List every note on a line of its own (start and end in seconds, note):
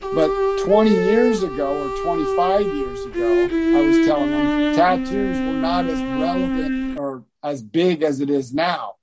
0.02 0.69 G4
0.69 1.38 A4
1.38 3.12 G4
3.14 3.49 F4
3.50 4.14 E4
4.14 4.84 D4
4.87 6.96 C4